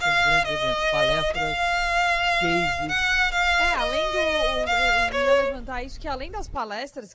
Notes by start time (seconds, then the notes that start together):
0.00 F5
0.44 D#5
1.34 F5
2.88 F#5
3.32 F5
3.78 D#5
4.66 F5
5.12 C#5